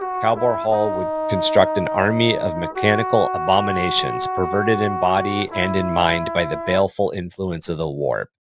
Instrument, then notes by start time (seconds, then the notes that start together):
trombone
0.00 F#4
0.35 E4
0.71 D#4
2.75 F#4
5.50 E4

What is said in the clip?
Kelbor-Hal would construct an army of mechanical abominations, perverted in body and in mind by the baleful influence of the warp.